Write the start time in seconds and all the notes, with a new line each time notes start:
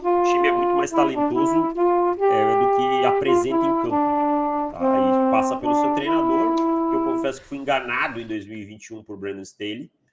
0.00 F4
0.88 E4
1.12 D4
1.32 E4
1.73 F4
2.16 G4
3.22 F4
3.46 E4
3.86 D4
4.76 C4
5.60 D4
6.02 E4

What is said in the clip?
o time é muito mais talentoso é, do que apresenta em campo. Tá? Aí passa pelo seu treinador. Eu confesso que fui enganado em 2021 por Brandon Staley.